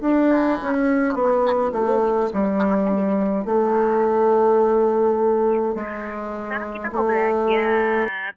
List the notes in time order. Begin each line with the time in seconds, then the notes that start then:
0.00 D4
0.62 C#4
1.14 B3
1.72 A3
2.33 G3
3.45 A3
5.74 G#3
6.92 A3